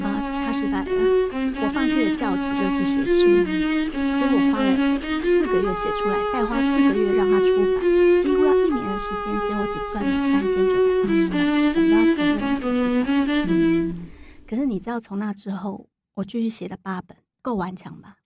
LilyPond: \new Staff \with { instrumentName = "viola" } { \time 4/4 \tempo 4 = 138 cis'2 fis'4 c'8 cis'8 | dis'4 cis'2 f'4 | dis'4 cis'4. c'8 cis'8 dis'8 | f'8 fis'8 gis'2 cis'4 |
fis'2 f'4 fis'4 | gis'2. cis'4 | fis'4. e'8 d'4 e'4 | d'8 cis'8 b4 cis'8 d'8 e'4 | }